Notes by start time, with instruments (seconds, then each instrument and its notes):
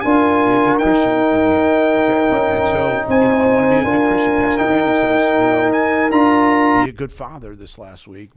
0.00 tuba D4, trombone F4, horn A#4, trumpet G#5
0.77 tuba D#4, trombone D#4, trumpet G5
2.31 tuba C#4
3.07 tuba C4, horn C5, trumpet G#5
3.83 tuba D4, trombone F4, horn A#4
4.57 trombone D#4, tuba D#4, trumpet G5
5.72 trumpet G#5
6.11 tuba D4, trombone F4, trumpet A#5